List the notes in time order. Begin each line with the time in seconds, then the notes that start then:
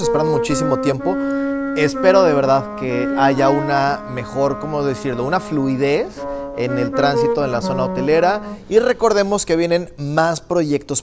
0.00 A#3
0.47 C4
0.97 C#4
1.92 C4
2.40 G#3
2.86 C#4
3.37 D#4
3.86 G#3
6.15 C#3
6.65 C#4
6.92 C4
7.11 A#3
7.38 G#3
7.60 F#3
8.09 G#3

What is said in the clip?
esperando muchísimo tiempo, espero de verdad que haya una mejor, ¿cómo decirlo? Una fluidez en el tránsito en la zona hotelera y recordemos que vienen más proyectos